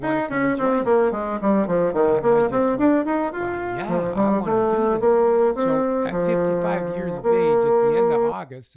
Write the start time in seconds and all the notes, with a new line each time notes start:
0.02 D#4
0.29 C#4
0.58 C4
0.84 A#3
1.11 G#3
1.41 G3
1.67 F3
1.93 D#3
2.21 A#3
2.50 C4
2.78 D4
3.05 D#4
3.32 F4
3.88 F3
4.14 G3
4.45 A3
4.99 A#3
5.54 C4
6.11 F3
7.22 A#3